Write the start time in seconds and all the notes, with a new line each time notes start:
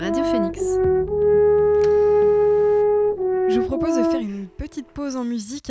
0.00 E4
0.56 F#4
1.07 G#4
3.16 F#4
3.71 E4